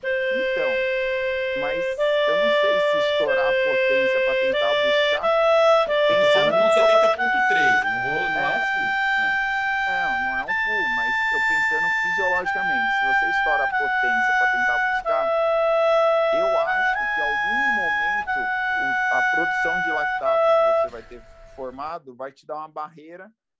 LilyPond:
\new Staff \with { instrumentName = "clarinet" } { \time 4/4 \tempo 4 = 92 c''2. d''4~ | d''4 c''2 d''4 | e''4 d''4 e''4 fis''4 | g''1 |
a''2. g''4~ | g''4 fis''2 e''4~ | e''4. fis''8 gis''2 | fis''2. e''4 | }